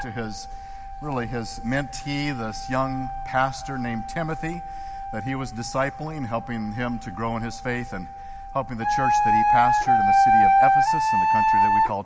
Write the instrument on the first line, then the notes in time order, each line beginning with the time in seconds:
flute
0.00 G5
8.80 G#5
9.85 G5
10.84 A5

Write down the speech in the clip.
to his really his mentee, this young pastor named Timothy, that he was discipling, helping him to grow in his faith and helping the church that he pastored in the city of Ephesus in the country that we call